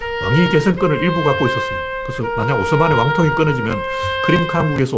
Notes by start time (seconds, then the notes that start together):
0.00 A#4
0.76 C5
2.22 A#4
3.69 C5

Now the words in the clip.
왕위 계승권을 일부 갖고 있었어요. 그래서 만약 오스만의 왕통이 끊어지면 크림 칸국에서